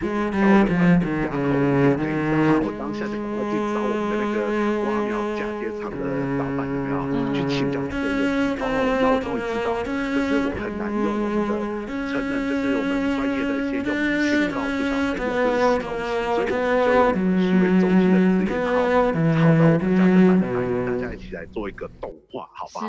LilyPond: \new Staff \with { instrumentName = "cello" } { \time 4/4 \tempo 4 = 91 gis8 g8 f8 dis8 cis4 dis4 | gis1~ | gis4 cis2. | cis'4 c'4 ais4 cis'4 |
gis2 cis'2~ | cis'4 d'4 cis'4 b4 | ais4 b4 fis2 | b4 e4 fis4 b,4 | }